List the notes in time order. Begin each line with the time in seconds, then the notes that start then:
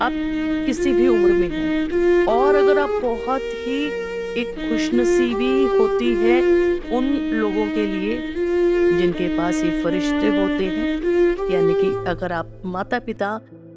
0.00 D#4
0.76 F4
1.49 D#4
1.90 F4
2.28 G4
2.83 G#4
3.05 A#4
4.56 D#4
4.91 F4
5.30 G4
6.03 F4
6.83 D#4
8.35 F4
9.13 D#4
9.87 D4
10.63 D#4
11.02 F4
11.36 G4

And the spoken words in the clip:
आप किसी भी उम्र में हैं। और अगर आप बहुत ही एक खुशनसीबी होती है उन लोगों के लिए जिनके पास ये फरिश्ते होते हैं, यानी कि अगर आप माता पिता